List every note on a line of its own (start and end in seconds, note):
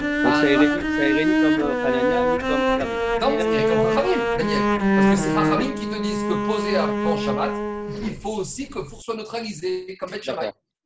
0.00 0.80 D4
0.81 1.60 D#4
1.60 2.40 B3
2.40 2.80 C4
2.81 3.21 A#3
3.21 4.00 A3
4.00 4.40 A#3
4.41 4.80 G#3
4.80 5.17 G3
5.17 5.57 D#3
5.62 8.02 G#3